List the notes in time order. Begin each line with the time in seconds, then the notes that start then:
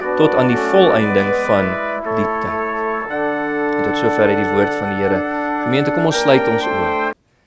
0.00 B3 D4 F#4 D5
0.50 A3 C#4
0.99 G#3 B3 B4
1.52 E4
2.04 A3 A4 C#5
3.07 D3 D4 F#5
5.09 D4
6.10 A#3 A#4 G5
6.61 A3 C5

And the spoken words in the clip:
tot aan die volëinding van die tyd. En tot sover het die woord van die Here. Gemeente, kom ons sluit ons oë